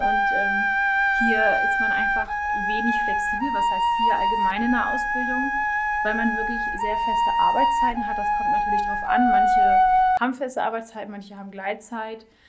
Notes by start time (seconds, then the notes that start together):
0.00 G5
2.26 G#5
3.40 A#5
4.53 G#5
6.78 A#5
7.94 G#5
9.06 F#5